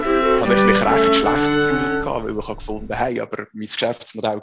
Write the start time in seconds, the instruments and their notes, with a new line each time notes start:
0.00 cello C4, viola E4, clarinet G4, oboe E5
0.21 viola F#4, clarinet A4
0.43 cello G3, viola G4, clarinet B4, oboe D5
0.82 cello A3, viola C#4, clarinet A4, oboe E5
1.24 cello D3, viola D4, oboe F#5
1.66 viola C#4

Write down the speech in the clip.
habe ich mich recht schlecht gefühlt gehabt, weil ich habe gefunden, hey, aber mein Geschäftsmodell